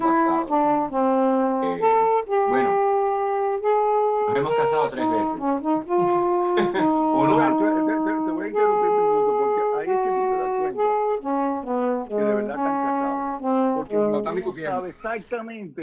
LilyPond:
\new Staff \with { instrumentName = "saxophone" } { \time 4/4 \tempo 4 = 134 e'4 d'4 c'2 | a'4 g'2. | gis'2 ais'4 dis'4 | cis'8 dis'8 f'2 dis'4~ |
dis'2. gis'4~ | gis'2 fis'2 | gis'4 cis'4 b4 gis4 | cis'2 c'4 gis4 | }